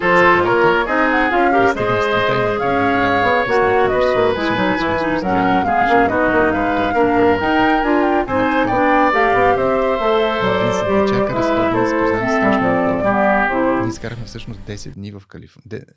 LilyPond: <<
  \new Staff \with { instrumentName = "flute" } { \time 4/4 \tempo 4 = 138 c''4 cis''4 dis''8 fis''8 f''4 | dis''2 f''2 | fis''4 dis''4 gis''2 | fis''4 f''4 dis''4 f''4~ |
f''4 g''4 gis''8 g''8 gis''4 | g''4 f''4 e''2 | d''2 e''4 c''4 | e''4 d''2 c''4 | }
  \new Staff \with { instrumentName = "oboe" } { \time 4/4 a'4 ais'4 gis'4. ais'8 | c''2 cis''2~ | cis''4 b'2. | ais'4 gis'4 fis'4 b'4 |
ais'2. c''4 | d''2 c''2~ | c''2 b'4 a'4~ | a'2 g'2 | }
  \new Staff \with { instrumentName = "clarinet" } { \time 4/4 f'2 dis'4 f'8 g'8 | gis'1 | fis'2 e'8 dis'8 e'8 dis'8 | cis'4 b8 cis'8 dis'2 |
d'4 dis'4 f'4 dis'4 | d'4 g'2 a'4~ | a'4 g'4 e'2 | c'2 b4 e'4 | }
  \new Staff \with { instrumentName = "bassoon" } { \time 4/4 f4 ais4 c'4 cis'4 | gis2 cis'4. b8 | ais4 b8 ais8 gis8 fis8 e4 | fis4 gis8 ais8 b8 ais8 gis4 |
ais4 dis'4 d'4 c'4 | b4 a8 b8 c'4 a4 | fis4 g4 gis4 a4~ | a8 g8 f4 g4 c4 | }
>>